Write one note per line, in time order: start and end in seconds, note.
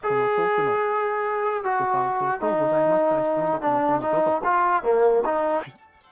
0.03 1.63 G#4
1.63 2.41 F#4
2.41 3.61 D#4
3.61 4.01 D4
4.01 4.41 D#4
4.43 4.83 F4
4.83 5.23 A#3
5.25 5.63 D#4